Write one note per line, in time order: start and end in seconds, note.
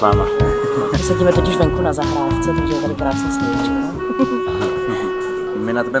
0.00 0.97 G#4
0.97 1.95 F#4
1.95 2.93 E4
2.95 3.93 C#4
3.95 5.92 F#4